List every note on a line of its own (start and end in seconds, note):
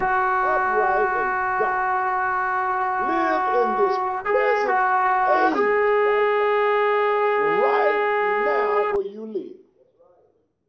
0.00 4.25 F#4
4.25 4.67 G#4
4.67 5.52 F#4
5.54 8.94 G#4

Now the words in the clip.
upright and godly. Live in this present age right now. Right now where you live.